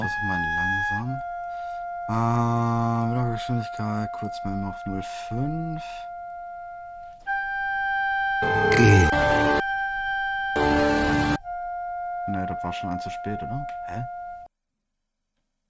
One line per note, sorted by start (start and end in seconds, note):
0.00 1.00 G#5
1.00 7.21 F5
7.26 11.38 G5
11.38 14.46 F5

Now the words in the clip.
versuche mal langsam. Äh, Wiedergeschwindigkeit, kurz mal immer auf 0,5. Geh. Ne, das war schon ein zu spät, oder? Hä?